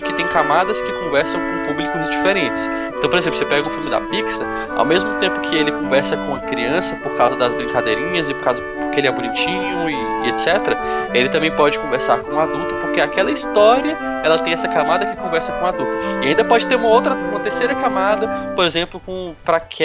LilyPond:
<<
  \new Staff \with { instrumentName = "flute" } { \time 4/4 \tempo 4 = 103 d''2 e''4 fis''4 | e''4 d''2 cis''4 | d''2 e''2 | d''2. fis''4~ |
fis''8 g''8 a''8 g''8 fis''4 e''4~ | e''4 d''2. | e''4 f''4 e''8 d''8 c''4 | d''8 c''8 b'4 c''4 d''4 | }
  \new Staff \with { instrumentName = "oboe" } { \time 4/4 a'4 b'4 a'2~ | a'4 b'2 a'8 g'8 | fis'2 b'4 a'4~ | a'1 |
b'4 cis''4 d''4. cis''16 d''16 | cis''4 a'2 g'4~ | g'4 a'4 b'4 a'4~ | a'4 g'2. | }
  \new Staff \with { instrumentName = "clarinet" } { \time 4/4 fis'2 e'4 d'4 | e'4 fis'4 e'2 | d'2. cis'4 | fis'2.~ fis'8 e'8 |
d'4 e'4 d'8 fis'8 b'4 | a'8 g'8 f'4. e'8 d'4 | c'2 b4 e'4 | d'2 c'2 | }
  \new Staff \with { instrumentName = "bassoon" } { \time 4/4 d'8 cis'8 b4 cis'4 d'4 | cis'4 b8 a8 gis4 a4 | b4. a8 g4 a4 | d2. d'8 cis'8 |
b4 a4 b8 a8 g4 | a4 d4 d'8 c'8 b4 | c'8 b8 a4 gis4 a8 g8 | fis4 g8 f8 e8 c8 g,4 | }
>>